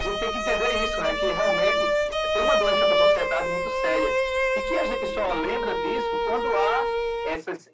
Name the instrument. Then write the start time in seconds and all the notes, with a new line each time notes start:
violin
0.00 D#5
1.04 D5
2.11 D#5
2.63 D5
3.16 C5
5.29 A#4